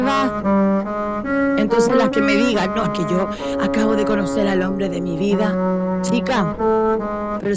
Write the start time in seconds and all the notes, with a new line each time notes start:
0.00 G#3
0.42 G3
0.84 G#3
1.23 C#4
1.69 A#3
1.89 C4
2.10 C#4
2.52 G#3
3.38 C#3
5.29 F#3
6.32 G#3
6.58 A3
6.98 G#3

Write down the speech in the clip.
va. Entonces las que me digan, no, es que yo acabo de conocer al hombre de mi vida. Chica, pero